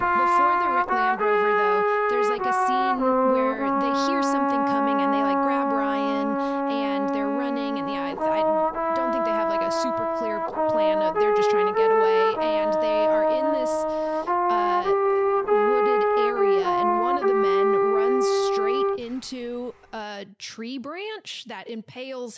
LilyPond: \new Staff \with { instrumentName = "trombone" } { \time 4/4 \tempo 4 = 101 f'4. fis'8 gis'2 | fis'4 c'4 cis'2~ | cis'1~ | cis'4.~ cis'16 dis'4 e'4~ e'16~ |
e'4.~ e'16 dis'4 gis'4 a'16~ | a'8. dis'2.~ dis'16 | f'4 g'4 gis'4. g'8 | f'4 g'2. | }